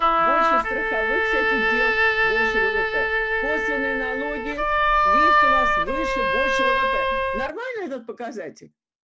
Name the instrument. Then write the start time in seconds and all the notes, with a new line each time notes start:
oboe
0.00 E4
0.63 A4
4.57 D5
5.86 C5